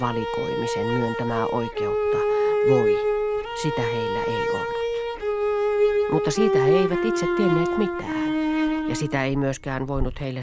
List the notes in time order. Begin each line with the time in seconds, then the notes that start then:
0.00 A#4
1.73 G#4
3.44 A#4
5.20 G#4
6.35 G4
6.91 F4
8.04 D#4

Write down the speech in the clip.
valikoimisen myöntämää oikeutta voi, sitä heillä ei ollut. Mutta siitä he eivät itse tienneet mitään, ja sitä ei myöskään voinut heille